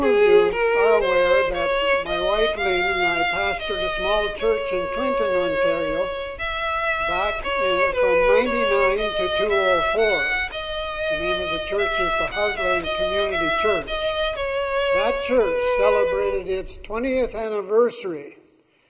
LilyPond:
\new Staff \with { instrumentName = "violin" } { \time 4/4 \tempo 4 = 117 gis'4 ais'4 c''4 cis''4 | dis''4 f''2 dis''4~ | dis''8 cis''2.~ cis''8~ | cis''8 e''2 cis''4 b'8~ |
b'8 cis''4 dis''4 e''4 fis''8~ | fis''8 dis''2~ dis''8 e''4 | fis''8 e''8 dis''4 e''4 dis''4 | cis''2 b'2 | }